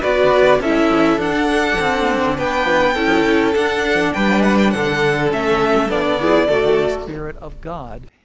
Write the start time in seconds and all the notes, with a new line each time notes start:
0.00 B3 F#4 B4 D5
0.59 C#4 E4 A4 E5
1.17 D4 F#5
1.79 C4
2.38 B3 B4 G5
2.94 C#4 E4 A4
3.54 D4 F#5
4.13 G3 B4 G5
4.42 F#5
4.58 G5
4.70 D3 A4 F#5
5.30 A3 C#4 E5
5.88 B3 D4 D5
6.20 E4 G#4
6.47 A3 F#4 A4